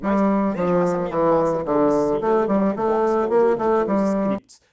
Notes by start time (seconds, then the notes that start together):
0.02 G3
0.55 F3
1.09 E3
1.65 D3
2.20 A3
2.47 G3
2.75 A3
3.29 A#3
3.58 A3
3.87 G3